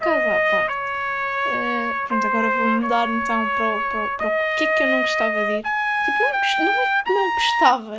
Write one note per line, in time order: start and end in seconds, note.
0.00 0.68 D#5
0.68 2.09 C#5
2.10 2.80 C5
2.81 4.19 C#5
4.19 5.60 D#5
5.63 6.32 G#5
6.32 7.03 G5
7.05 7.71 A#5